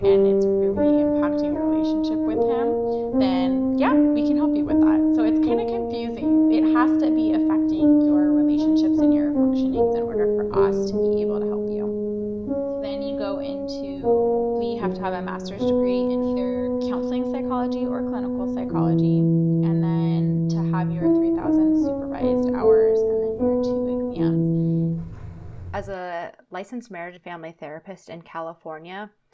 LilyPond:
\new Staff \with { instrumentName = "tuba" } { \time 4/4 \tempo 4 = 77 g4 d'4 dis'4 ais4 | c'4 d'4 dis'4 ais4 | dis'2 d'4 dis'8 d'8 | c'8 ais8 gis8 g8 gis2 |
cis'2 ais4 fis4 | b1 | e2. e'8 dis'8 | cis'8 b8 a4 b4 e4 | }